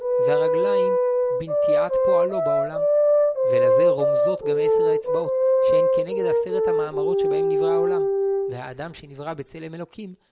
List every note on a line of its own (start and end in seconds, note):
0.00 1.46 B4
1.47 1.89 D5
1.89 2.29 C5
2.29 2.71 E5
2.72 3.35 D5
3.35 3.97 C5
3.97 4.39 D5
4.41 5.03 A4
5.04 5.24 B4
5.24 6.07 C5
6.08 6.47 A#4
6.47 6.89 A4
6.92 8.58 G4